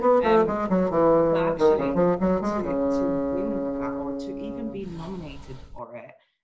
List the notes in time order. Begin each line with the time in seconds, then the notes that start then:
0.00 B3
0.23 A3
0.47 G#3
0.69 F#3
0.90 E3
1.58 D#3
1.77 C#3
1.94 F3
2.20 F#3
2.40 G#3
2.62 C#3